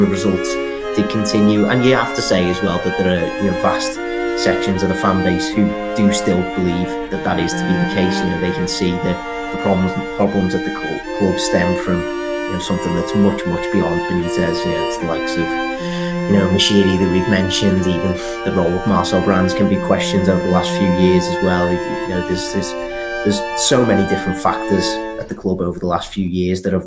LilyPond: <<
  \new Staff \with { instrumentName = "violin" } { \time 4/4 \tempo 4 = 76 cis''4 dis''4 f''4 g''4 | gis''4 f''4 g''4 f''4~ | f''4 g''2 f''4~ | f''4 g''4 a''4 ais''4~ |
ais''4 a''4 ais''4 g''4 | a''2. g''4~ | g''4 a''2.~ | a''4 g''8 a''8 g''4 a''4 | }
  \new Staff \with { instrumentName = "violin" } { \time 4/4 gis'2 cis''2 | c''4 ais'2 c''4 | ais'1~ | ais'2 c''4 d''4 |
c''2 d''4 c''4~ | c''2 d''2 | c''1 | d''2. cis''4 | }
  \new Staff \with { instrumentName = "viola" } { \time 4/4 f'4 gis'2 ais'4 | dis'4 f'4 dis'2 | d'4 dis'2 d'4~ | d'4 dis'4 f'2 |
g'4 f'2 e'4 | f'1 | e'4 f'2.~ | f'2 e'8 d'8 e'4 | }
  \new Staff \with { instrumentName = "cello" } { \time 4/4 cis'4 c'4 cis'4 ais4 | c'4 d'4 dis'4 gis4 | ais4 dis8 f8 g8 dis8 ais4~ | ais4 dis'2 d'4 |
e'4 f'4 ais4 c'4 | f4 f'8 e'8 d'8 c'8 ais4 | c'4 f2 f'8 e'8 | d'8 c'8 ais2 a4 | }
>>